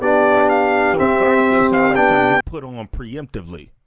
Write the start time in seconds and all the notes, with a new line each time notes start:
0.00 B3 D4 G4 D5
0.49 F5
0.97 C4 E5
1.72 F5
1.95 B3 D4 G5